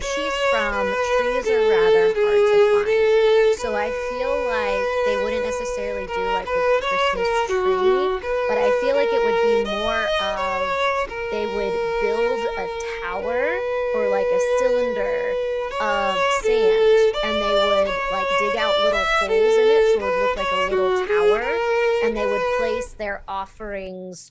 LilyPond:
\new Staff \with { instrumentName = "violin" } { \time 4/4 \tempo 4 = 84 cis''4 b'4 a'4 gis'4 | a'4 b'2.~ | b'8 ais'8 b'8 cis''8 ais'8 fis'4 b'8~ | b'8 ais'4 dis''4 cis''4 ais'8~ |
ais'2~ ais'8 b'4.~ | b'2 cis''4 a'4 | d''4 cis''4 d''8 e''8 a'4 | b'8 cis''8 fis'8 gis'8 ais'4 b'4 | }